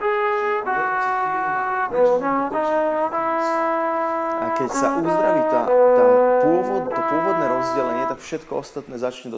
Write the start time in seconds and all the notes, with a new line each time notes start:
0.00 G#4
0.65 F#4
1.91 B3
2.20 C#4
2.53 D#4
3.11 E4
4.72 C#4
5.04 D#4
5.65 B3
6.91 E4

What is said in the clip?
As you work to heal that original division, everything will start coming together. A keď sa uzdraví tá, tá pôvod, to pôvodné rozdelenie, tak všetko ostatné začne do